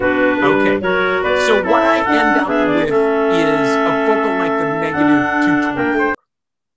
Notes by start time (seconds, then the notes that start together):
0.00 B3 D4 F#4 B4
0.40 G3 B4
0.81 F#3 F#4 A#4 C#5
1.23 B3 B4 D5
1.63 C#4 E4 A4 E5
2.05 D4 F#5
2.26 C#4
2.45 B3 D4 G#4 E5
2.66 D5
2.87 A3 C#4 A4 E5
4.91 D4 F#5
5.75 A#3 A#4 G5
5.92 A3 C5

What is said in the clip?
Okay. So what I end up with is a focal length of negative 224.